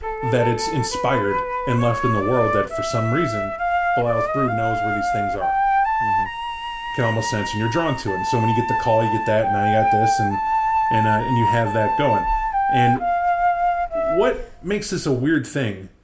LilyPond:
\new Staff \with { instrumentName = "flute" } { \time 4/4 \tempo 4 = 134 a'2 b'2 | cis''4 d''4 e''2 | f''4 d''8 dis''8 f''2 | g''4 a''4 ais''2~ |
ais''2 a''2~ | a''4 g''2 a''4~ | a''4 ais''4 a''2 | g''4 f''2 e''4 | }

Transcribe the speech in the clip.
that it's inspired and left in the world that for some reason Belial's brood knows where these things are. Can almost sense, and you're drawn to it. And so when you get the call, you get that. And now you got this, and and uh, and you have that going. And what makes this a weird thing